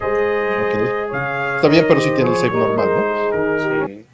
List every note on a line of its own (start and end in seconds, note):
0.00 1.12 G#3
0.00 1.64 G#4
0.00 1.08 C5
0.00 1.10 D#5
1.08 1.65 C#3
1.08 1.91 C#5
1.08 1.65 F5
1.65 2.21 D#3
1.65 1.94 A#4
1.65 2.21 D#5
1.92 2.21 G4
1.92 2.48 C5
2.21 2.50 F3
2.21 2.49 G#4
2.21 2.77 C#5
2.50 2.77 G3
2.50 3.77 D#4
2.50 3.06 A#4
2.77 3.33 G#3
2.77 3.31 C5
3.08 3.61 G#4
3.31 3.87 D#3
3.31 3.87 A#4
3.61 3.87 G4
3.77 3.87 C#4